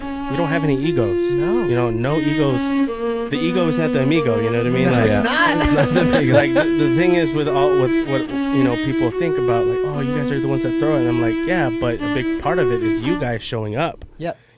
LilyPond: \new Staff \with { instrumentName = "viola" } { \time 4/4 \tempo 4 = 145 cis'2 f'2~ | f'4 dis'4 cis'4 ais4 | b2 ais4 b4~ | b4 d'4 b4 e'4~ |
e'2 fis'4 e'8 dis'8 | cis'4 dis'8 e'8 fis'2 | b4 e'2.~ | e'4 d'8 e'8 fis'4 e'8 d'8 | }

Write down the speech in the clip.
we don't have any egos. No. You know, no egos. The ego is not the amigo. You know what I mean? No, like, it's not. It's not the big like the, the thing is with all with what you know people think about like oh you guys are the ones that throw it and i'm like yeah but a big part of it is you guys showing up Yep.